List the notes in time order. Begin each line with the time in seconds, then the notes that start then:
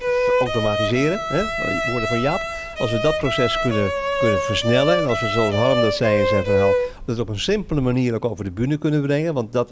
0.00 B4
0.46 D#5
0.93 E5
2.75 D#5
3.24 E5
3.70 C#5
4.61 D5
5.08 E5
5.51 D5
6.02 C5
6.44 B4